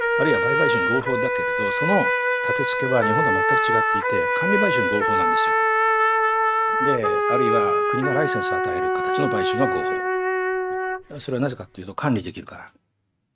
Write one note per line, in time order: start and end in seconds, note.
0.00 1.00 A#4
1.05 3.01 B4
3.01 4.01 A4
4.02 5.00 B4
5.00 7.00 A4
7.02 8.02 G#4
8.02 11.02 F#4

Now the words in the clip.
あるいは売買春合法だけれどその立て付けは日本とは全く違っていて管理売春合法なんですよ。であるいは国がライセンスを与える形の売春は合法。それはなぜかっていうと管理できるから。